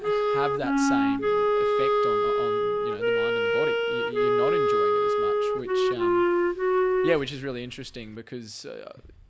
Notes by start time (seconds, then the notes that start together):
0.00 G#4
0.60 C#4
1.19 G#4
2.98 A#4
4.12 G#4
5.64 F#4
5.96 F4
6.54 F#4